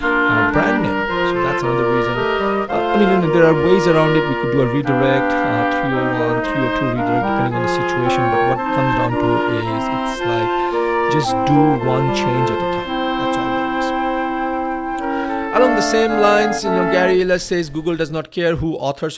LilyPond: <<
  \new Staff \with { instrumentName = "flute" } { \time 4/4 \tempo 4 = 112 ais'2 c''4 d''4 | dis''4 f''4 d''2~ | d''4 f''2 dis''4~ | dis''4 f''8 g''8 gis''4 g''4 |
a''4 ais''2 a''4 | ais''4 g''4 a''2 | g''1~ | g''4 f''2 e''4 | }
  \new Staff \with { instrumentName = "oboe" } { \time 4/4 f'4 g'8 ais'4 a'8 ais'4~ | ais'4 c''4 ais'2~ | ais'4 g'2. | c''4 ais'4 gis'4 cis''4 |
c''4 ais'4 c''2 | d''4 c''2.~ | c''1 | ais'8 a'4. gis'4 a'4 | }
  \new Staff \with { instrumentName = "clarinet" } { \time 4/4 d'2 f'2 | g'4 f'2.~ | f'4 d'2 dis'4~ | dis'4 d'8 e'8 f'2 |
dis'4 f'4 c'4 f'4~ | f'4 e'4 f'2 | e'1~ | e'4 a4 b4 cis'4 | }
  \new Staff \with { instrumentName = "bassoon" } { \time 4/4 ais8 a8 g4 f4 ais4 | a8 g8 a4 ais2~ | ais4 b2 c'8 ais8 | gis4. g8 f4 c'8 ais8 |
c'4 d'4 e'4 f'4 | ais4 c'8 ais8 a8 g8 a8 f8 | c'1 | cis'4 d'4 d4 a4 | }
>>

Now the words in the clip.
uh, brand name. So that's another reason. Uh, I mean, you know, there are ways around it. We could do a redirect, uh, 301, 302 redirect, depending on the situation. But what comes down to is it's like just do one change at a time. That's all there is. Along the same lines, you know, Gary Illyes says Google does not care who authors